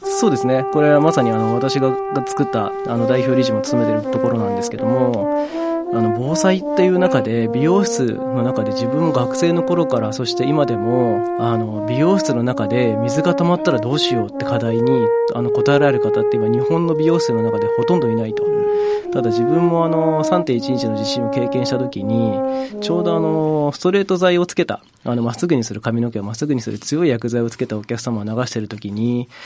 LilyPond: \new Staff \with { instrumentName = "horn" } { \time 4/4 \tempo 4 = 82 g'1 | c'4 d'8 c'8 ais8 c'8 d'8 e'8 | f'8 dis'8 d'8 c'8 ais4 c'4~ | c'2 f'2 |
dis'4 cis'4. dis'8 f'8 cis'8 | ais'4 gis'2 ais'4~ | ais'4 gis'4 f'4 dis'4 | cis'2 c'4 gis4 | }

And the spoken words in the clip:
そうですね、これはまさにあの私がが作ったあの代表理事も務めてるところなんですけども、あの防災っていう中で、美容室の中で自分も学生の頃から、そして今でも、あの美容室の中で水が溜まったらどうしようって課題にあの答えられる方って、今、日本の美容室の中でほとんどいないと。ただ自分もあの3.11の地震を経験したときに、ちょうどあのストレート剤をつけた、あのまっすぐにする髪の毛をまっすぐにする強い薬剤をつけたお客様を流しているときに、